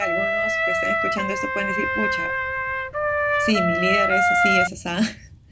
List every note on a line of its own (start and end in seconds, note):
0.00 1.17 E5
1.17 2.92 C5
2.93 3.51 D5
3.53 4.10 E5
4.10 4.67 F5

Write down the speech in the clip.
Algunos que estén escuchando esto pueden decir, pucha, sí, mi líder es así, es así.